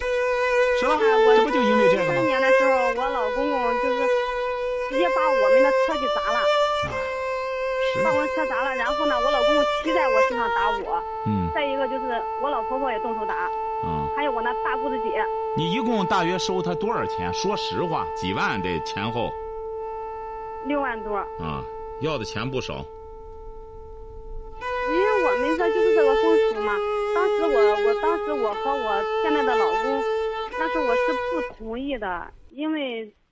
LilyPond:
\new Staff \with { instrumentName = "violin" } { \time 4/4 \tempo 4 = 61 b'4 a'8 b'8 c''4 b'4~ | b'4 c''4 d''4 c''4~ | c''4 d''4 c''8 ais'8 a'4~ | a'1~ |
a'1~ | a'1~ | a'4 b'4 a'4 gis'4~ | gis'4 a'2 b'4 | }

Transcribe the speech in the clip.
是吧？这不就因为这个吗？三年的时候，我老公公就是直接把我们的车给砸了。啊。是把我车砸了，然后呢，我老公骑在我身上打我。嗯。再一个就是我老婆婆也动手打。嗯。还有我那大姑子姐。你一共大约收他多少钱？说实话，几万得前后。六万多。啊，要的钱不少。因为我们这就是这个风俗嘛。当时我，我当时我和我现在的老公，那时候我是不同意的，因为，